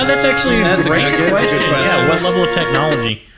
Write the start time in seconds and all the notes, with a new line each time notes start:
0.00 C#3 C#4 G#4 F5
0.45 F3 C#5
0.87 C#3 G#4 C#5 F5
1.34 G#3 C5 D#5
1.54 F#3
1.74 F3 A4 F5
2.19 A#3 F4 A#4 C#5